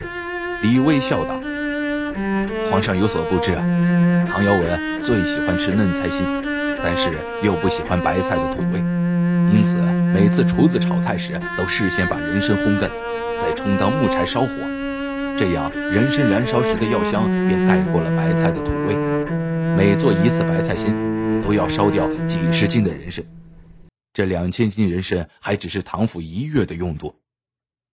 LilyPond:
\new Staff \with { instrumentName = "cello" } { \time 4/4 \tempo 4 = 84 f'4 c'4 d'4 g8 a8 | ais4 f4 f'8 dis'8 d'4 | cis'4 d'8 c'8 ais4 c'4 | f1 |
f'4 d'4 ais4 c'4 | cis'2 d'4 a8 gis8 | fis4 e4 d4 e4~ | e4 a,4 dis4 e4 | }